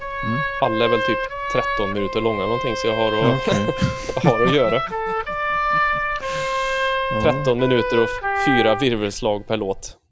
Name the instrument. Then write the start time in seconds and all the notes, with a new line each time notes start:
oboe
0.00 C#5
0.63 C5
1.29 C#5
1.96 C5
4.24 D5
4.56 E5
4.90 A4
5.25 D5
6.21 C5
7.57 B4
8.21 G4